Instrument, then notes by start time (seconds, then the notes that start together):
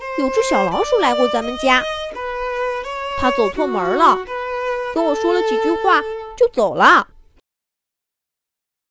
violin
0.00 C5
0.71 D5
1.41 D#5
2.15 B4
2.83 C#5
3.55 F#4
4.26 B4
4.95 A4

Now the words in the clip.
有只小老鼠来过咱们家。它走错门了，跟我说了几句话就走了。